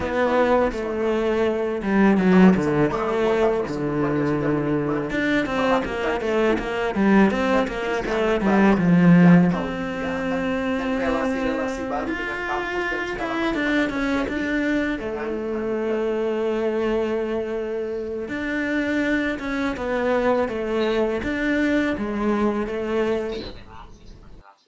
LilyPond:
\new Staff \with { instrumentName = "cello" } { \time 4/4 \tempo 4 = 82 b4 a4. g8 fis8 d8 | a4 d2 d'8 c'8 | ais8 a8 ais8 g8 c'8 ais8 a8 g8 | f4 c'2.~ |
c'8 f'4. e'8 d'8 cis'8 d'8~ | d'8 a2.~ a8~ | a4 d'4. cis'8 b4 | a4 d'4 gis4 a4 | }